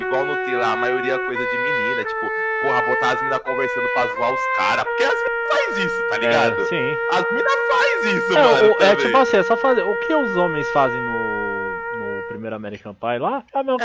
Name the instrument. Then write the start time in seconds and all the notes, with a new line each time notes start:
trumpet
0.00 F#4
1.34 B4
2.04 A4
3.45 B4
4.15 C5
4.85 A#4